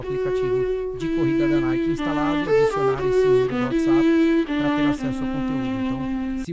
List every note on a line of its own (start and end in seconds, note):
0.03 1.00 F#4
1.00 1.97 E4
1.97 2.47 D4
2.47 2.70 A4
2.70 2.95 G4
2.98 3.48 F#4
3.50 3.71 B3
3.71 4.45 E4
4.47 4.97 D4
4.97 6.45 C4